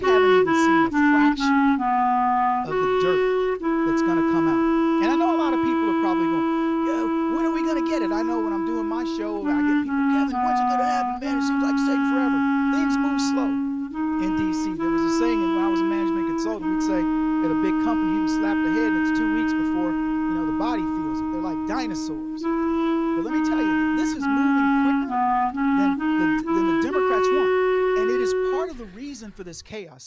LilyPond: \new Staff \with { instrumentName = "clarinet" } { \time 4/4 \tempo 4 = 67 fis'8 e'8 d'8 cis'8 b4 fis'4 | e'1~ | e'2~ e'8 d'8 cis'8 b8~ | b8 cis'2. dis'8~ |
dis'8 e'2 dis'4.~ | dis'1~ | dis'4 e'4 dis'4 cis'4 | b8 cis'8 dis'8 e'8 fis'2 | }